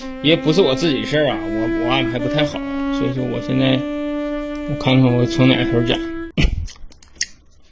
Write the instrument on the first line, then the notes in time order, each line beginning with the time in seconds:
viola
0.00 C4
1.28 E4
2.18 D4
2.51 C#4
3.16 D4
5.06 E4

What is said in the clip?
也不是我自己事儿啊，我我安排不太好，所以说我现在我看看我从哪头讲。